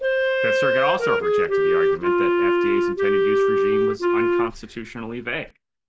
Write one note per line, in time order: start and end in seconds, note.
0.00 0.99 C5
0.99 1.21 A#4
1.21 1.46 G#4
1.48 1.98 G4
2.01 2.96 F4
2.96 3.96 G4
3.99 4.49 F4